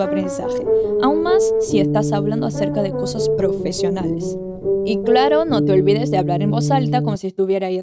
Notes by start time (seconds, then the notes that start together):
0.02 D4
0.22 C#4
0.42 B3
0.65 A3
0.82 G#3
1.26 A3
1.69 D3
2.54 D4
2.72 C#4
2.91 B3
3.16 A3
3.38 G3
3.58 F#3
3.77 G3
4.00 E3
4.19 F#3
4.63 G3
5.03 A3
5.49 D3